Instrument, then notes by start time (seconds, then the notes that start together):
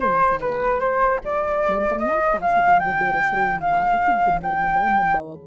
flute
0.00 C5
0.40 B4
0.80 C5
1.24 D5
1.99 D#5
2.41 F5
2.79 G5
3.60 F5
4.42 G5